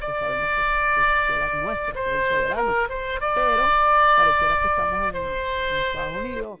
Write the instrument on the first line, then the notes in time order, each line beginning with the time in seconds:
oboe
0.00 D5
1.94 C5
2.56 A#4
2.89 C5
3.20 D5
5.13 C5